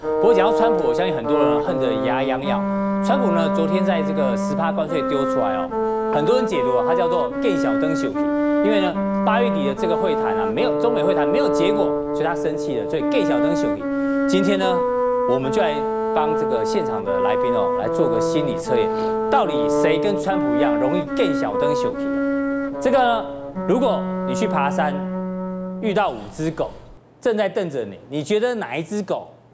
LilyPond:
\new Staff \with { instrumentName = "bassoon" } { \time 4/4 \tempo 4 = 74 dis4. d8 c4 g4~ | g2 c'4 a4 | b4 cis'4 d'4 g4 | a4 d2. |
d'4 cis'4 b4 a4~ | a4 b4 e4 a4 | d4 d'4 cis'8 b8 cis'4 | cis4 fis2. | }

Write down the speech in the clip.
不过讲到川普，我相信很多人恨得牙痒痒。川普呢，昨天在这个十趴关税丢出来哦，很多人解读它叫做更小灯秀皮，因为呢八月底的这个会谈啊，没有中美会谈没有结果，所以他生气了，所以更小灯秀皮。今天呢，我们就来。帮这个现场的来宾哦来做个心理测验，到底谁跟川普一样容易更小灯小气哦？这个呢，如果你去爬山遇到五只狗正在瞪着你，你觉得哪一只狗